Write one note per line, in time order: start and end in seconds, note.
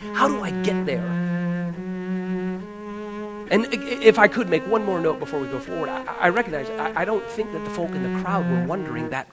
0.00 0.43 G#3
0.43 0.85 F#3
0.85 1.72 F3
1.76 2.59 F#3
2.59 3.46 G#3
3.49 4.34 C#4
4.34 5.21 C4
5.22 5.66 C#4
5.68 6.06 C4
6.06 6.50 A#3
6.51 6.94 A3
6.94 7.38 A#3
7.39 7.82 G#3
7.83 8.25 F#3
8.25 8.68 F3
8.68 9.11 D#3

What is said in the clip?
How do I get there? And if I could make one more note before we go forward, I, recognize I, I, don't think that the folk in the crowd were wondering that